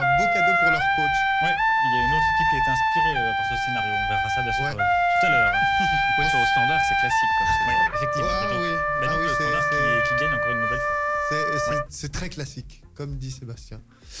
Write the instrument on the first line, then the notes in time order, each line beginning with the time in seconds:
trumpet
0.00 F5
0.78 G5
1.56 A5
3.14 G5
4.77 F5
5.52 G5
7.09 A5
7.91 D5